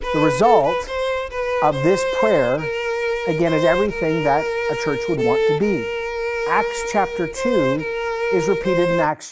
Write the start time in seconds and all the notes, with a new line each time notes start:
0.02 B4
0.42 A4
0.64 B4
0.87 C5
1.30 B4
1.71 C5
2.57 A#4
3.45 C5
3.88 A#4
5.17 A4
5.61 A#4
7.35 C5
7.79 A#4
8.63 C5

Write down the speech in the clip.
the result of this prayer, again, is everything that a church would want to be. Acts chapter 2 is repeated in Acts